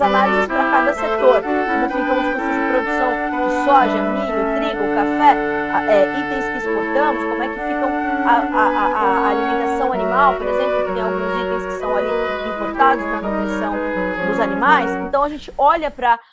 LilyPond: <<
  \new Staff \with { instrumentName = "flute" } { \time 4/4 \tempo 4 = 127 d''4 e''2 fis''4 | g''2 fis''2 | e''2 fis''2~ | fis''2 cis''2 |
fis''2 gis''4 fis''4~ | fis''4 e''4 d''4 cis''4~ | cis''4 dis''2 cis''4 | dis''8 cis''8 b'4 cis''4 ais'4 | }
  \new Staff \with { instrumentName = "oboe" } { \time 4/4 b'8 a'8 g'4 c''8 b'8 a'4 | b'4 a'2 b'4~ | b'4 a'2.~ | a'1~ |
a'2 b'4 cis''4~ | cis''4 ais'4 b'4 ais'4~ | ais'4 b'2 g'8 gis'8 | ais'4 gis'2 fis'4 | }
  \new Staff \with { instrumentName = "clarinet" } { \time 4/4 g'8 fis'8 e'4 a'8 g'8 fis'8 e'8 | d'4 e'4 d'2~ | d'4 cis'4 d'2~ | d'2 e'2 |
d'2. cis'4~ | cis'4 fis'2.~ | fis'2~ fis'8 e'4. | dis'2 cis'2 | }
  \new Staff \with { instrumentName = "bassoon" } { \time 4/4 g4 c'8 b8 a4 d'8 cis'8 | b4 cis'4 d'4 b4 | g4 a4 d2~ | d2 a2 |
d'4 cis'4 b4 ais4~ | ais4 fis4 b4 fis4~ | fis4 b8 ais8 gis4 ais8 gis8 | g4 gis8 fis8 f4 fis4 | }
>>